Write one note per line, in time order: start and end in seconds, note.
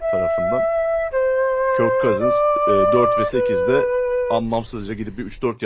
0.00 1.11 E5
1.12 2.19 C5
2.19 3.30 D5
3.32 4.43 B4